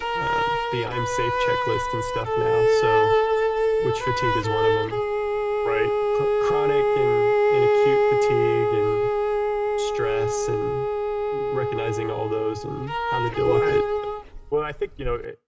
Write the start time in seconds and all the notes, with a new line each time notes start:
0.00 A#4
0.91 B4
2.24 A4
4.00 B4
4.43 A4
4.90 G#4
12.87 A#4
13.33 G#4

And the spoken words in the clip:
uh, the IMSAFE checklist and stuff now. So, which fatigue is one of them, right? Chronic and, and acute fatigue and stress and recognizing all those and how to deal well, with I, it. Well, I think you know,